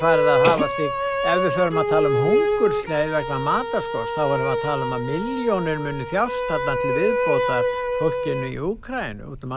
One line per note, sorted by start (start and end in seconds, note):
0.00 0.57 B4
0.58 1.70 C#5
1.70 2.84 G#4
2.86 6.25 A#4
6.25 8.51 B4